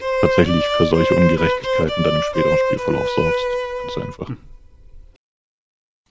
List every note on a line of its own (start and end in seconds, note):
0.00 0.45 C5
0.45 0.91 D5
0.94 1.37 C5
1.37 1.60 B4
1.63 1.86 C5
1.88 2.33 D5
2.33 2.76 C5
2.76 4.16 B4